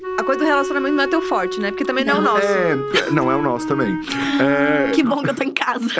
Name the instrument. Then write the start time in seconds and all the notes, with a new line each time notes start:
clarinet
0.00 F#4
2.04 G#4
3.03 E4
3.52 D#4
4.06 C#4